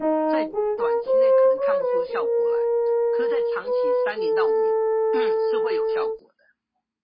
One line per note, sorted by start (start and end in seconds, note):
0.00 0.51 D#4
0.53 0.78 G#4
0.78 1.04 A#4
1.06 1.57 C5
1.57 1.81 C#5
1.81 2.06 B4
2.09 3.64 A#4
3.64 4.14 B4
4.14 6.19 A4